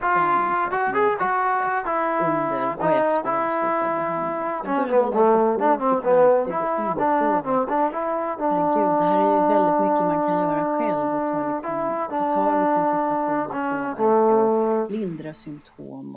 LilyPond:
\new Staff \with { instrumentName = "trombone" } { \time 4/4 \tempo 4 = 129 f'4. fis'8 gis'8 fis'4. | e'2 dis'4 e'4~ | e'2 cis'8 b8 a4 | d'8 c'8 b4 e'4 d'4 |
c'8 d'8 e'4 d'2~ | d'1~ | d'4 e'4 d'2~ | d'4 cis'4 a2 | }